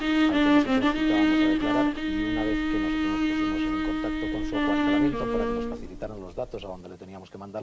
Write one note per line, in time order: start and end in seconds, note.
0.00 0.32 D#4
0.32 0.64 D4
0.65 0.81 C4
0.81 0.93 D4
0.93 1.58 D#4
1.61 1.93 D4
1.96 4.53 D#4
4.53 5.12 D4
5.12 5.77 A#3